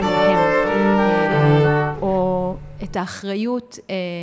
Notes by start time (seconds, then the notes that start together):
0.00 F#3 D4 A4 D5
0.35 C5
0.65 G3 A#4
0.96 G4
1.30 D3 A4
1.62 F#4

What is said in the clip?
עליהם. או את האחריות, אה,